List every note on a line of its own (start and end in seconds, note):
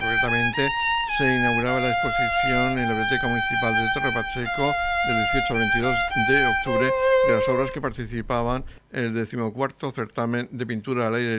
0.00 0.27 G5
0.27 0.53 G#5
0.53 1.08 A#5
1.08 1.63 G#5
1.66 2.76 F5
2.76 4.43 G5
4.45 5.54 F5
5.54 5.81 G5
5.82 6.10 F5
6.10 6.65 G5
6.65 7.77 C5